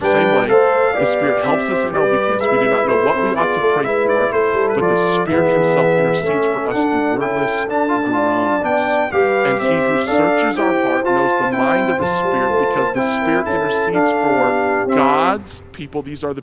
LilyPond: <<
  \new Staff \with { instrumentName = "trumpet" } { \time 4/4 \tempo 4 = 125 g''4 f''2 e''4 | d''4 e''4 c''4 d''4 | e''8 d''8 c''8. b'16 d''4 e''4~ | e''2 fis''4 g''4 |
a''2 g''4 f''4 | e''4 f''4 g''4 a''4 | g''4 a''2 g''4 | a''4 f''2 e''4 | }
  \new Staff \with { instrumentName = "horn" } { \time 4/4 b'4 c''4 d''4. c''8 | b'2~ b'8 a'8 gis'8 a'8 | b'4 a'2 gis'4~ | gis'4 a'2.~ |
a'4 d''2 b'4 | c''4 d''4 c''2~ | c''2.~ c''8 ais'8 | a'2 g'2 | }
  \new Staff \with { instrumentName = "trombone" } { \time 4/4 d'4 a'4 g'2~ | g'4 e'2 f'4 | e'2 f'4 b4~ | b4 cis'4 d'4 e'4 |
d'8 f'16 d'16 f'4 d'4 g'4~ | g'4 a'4 g'4 f'4 | e'4 f'2 e'4~ | e'4 d'2 c'4 | }
  \new Staff \with { instrumentName = "tuba" } { \time 4/4 g4 a4 b4 c'4 | g4 gis4 a8 c'8 b8 a8 | gis4 a8 g8 f4 e4~ | e4 a4 d'4 cis'4 |
d'2 b4 g4 | c'4 d'4 e'4 f'4 | c'4 f8 g8 a8 ais8 c'4 | cis'4 d'4 b4 c'4 | }
>>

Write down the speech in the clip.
same way, the Spirit helps us in our weakness. We do not know what we ought to pray for, but the Spirit Himself intercedes for us through wordless groans. And he who searches our heart knows the mind of the Spirit because the Spirit intercedes for God's people. These are the